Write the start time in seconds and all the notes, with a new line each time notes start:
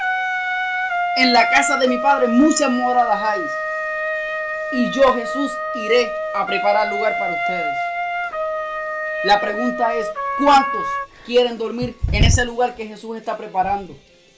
0.00 F#5
0.89 F5
1.85 D#5
6.47 F5
8.32 D#5
10.15 C#5